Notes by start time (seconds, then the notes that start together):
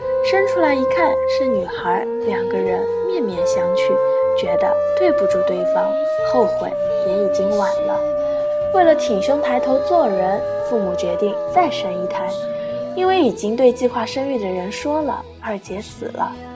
0.00 C5
1.69 A#4
3.34 C5
4.45 D5
5.56 D#5
6.69 D5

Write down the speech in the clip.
生出来一看是女孩，两个人面面相觑。觉得对不住对方，后悔也已经晚了。为了挺胸抬头做人，父母决定再生一胎。因为已经对计划生育的人说了二姐死了，